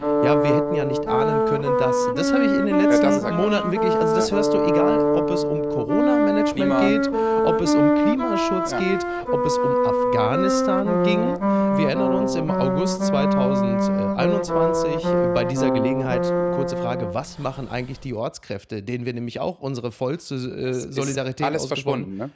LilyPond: \new Staff \with { instrumentName = "bassoon" } { \time 4/4 \tempo 4 = 112 d2 a4 b4 | cis'4 d'4 gis4 a4 | d2. d'4~ | d'16 cis'4 a4 d'4 e'8.~ |
e'16 f'4 b2 c'8.~ | c'16 f4 g4 c4 fis8.~ | fis16 g2~ g16 f8 e4 | f4 c4 f2 | }